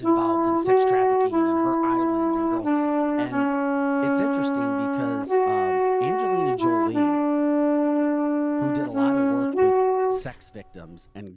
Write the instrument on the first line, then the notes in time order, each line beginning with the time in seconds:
saxophone
0.00 E4
0.64 F#4
1.29 E4
2.61 D4
3.28 C#4
5.26 F#4
6.56 E4
6.90 D4
8.90 C#4
9.53 F#4